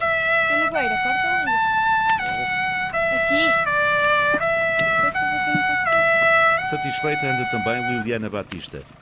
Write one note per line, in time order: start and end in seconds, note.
0.00 0.73 E5
0.74 1.46 F#5
1.46 2.19 A5
2.19 2.92 F#5
2.92 3.65 E5
3.65 4.38 D5
4.39 5.12 E5
5.14 5.85 F#5
5.85 6.57 E5
6.57 8.03 F#5